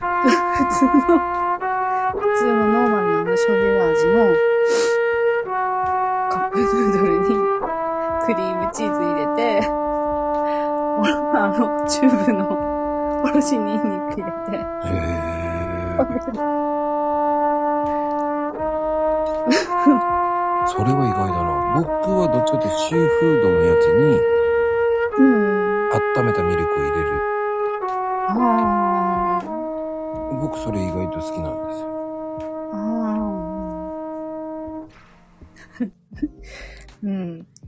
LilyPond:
\new Staff \with { instrumentName = "trombone" } { \time 4/4 \tempo 4 = 55 f'4. fis'8 gis'4 ais'4~ | ais'4 fis'4 g'4 e'4 | d'1~ | d'4 e'2 d'4~ |
d'4 dis'4 f'4 fis'8 f'8 | dis'4 ais'2 gis'4~ | gis'4. fis'8 f'4 dis'4~ | dis'1 | }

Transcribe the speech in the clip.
普通の、普通のノーマルなあの醤油味のカップヌードルにクリームチーズ入れて、おあの、チューブのおろしニンニク入れて、へえ。それは意外だな。僕はどっちかというとシーフードのやつにうん。温めたミルクを入れる。ああ。僕それ意外と好きなんですよ。ああ。うん。